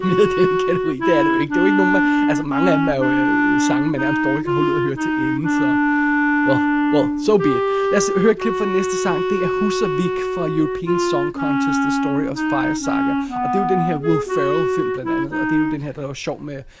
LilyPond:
\new Staff \with { instrumentName = "clarinet" } { \time 4/4 \tempo 4 = 122 fis'2 e'4 d'4~ | d'4 cis'4 d'2 | dis'4 f'4 dis'4 d'4~ | d'2. g'4~ |
g'4 fis'2.~ | fis'2 f'4 cis'4~ | cis'4 dis'4 cis'4 b4~ | b8 gis'8 fis'4. e'8 dis'4 | }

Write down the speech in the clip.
nomineret i denne kategori, det er det jo ikke, det er jo ikke nogen, man, altså mange af dem er jo øh, sange, man nærmest dårligt kan holde ud at høre til enden, så, well, well, so be it. Lad os høre et klip fra den næste sang, det er Husavik fra European Song Contest, The Story of Fire Saga, og det er jo den her Will Ferrell film blandt andet, og det er jo den her, der var sjov med,